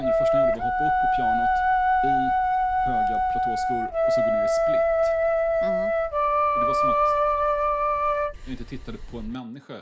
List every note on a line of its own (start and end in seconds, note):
0.00 0.56 E5
0.58 3.89 F#5
3.89 6.11 E5
6.11 8.33 D5